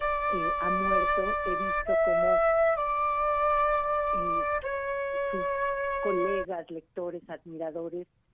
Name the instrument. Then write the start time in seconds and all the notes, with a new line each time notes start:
flute
0.00 D5
1.85 E5
2.76 D5
4.62 C#5